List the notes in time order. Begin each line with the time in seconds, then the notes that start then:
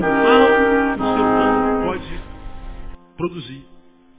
0.00 D#3 C#4 G4 A#4
0.23 C4
0.50 C#4
0.95 G#2 C4 D#4 G#4